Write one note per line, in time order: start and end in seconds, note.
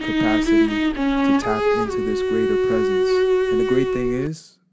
0.00 0.45 D#4
0.45 0.68 E4
0.68 0.92 D#4
0.96 1.42 C#4
1.42 1.88 G#4
1.88 4.26 F#4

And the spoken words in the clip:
capacity to tap into this greater presence. And the great thing is,